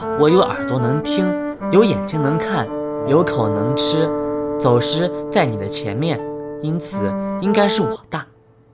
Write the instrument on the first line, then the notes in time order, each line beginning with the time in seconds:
bassoon
0.00 A3
0.27 B3
0.52 C#4
0.76 A3
1.02 D4
1.60 G3
2.11 A3
2.65 D3
6.91 G3
7.43 A3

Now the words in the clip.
：“我有耳朵能听，有眼睛能看，有口能吃，走时在你的前面，因此应该是我大。”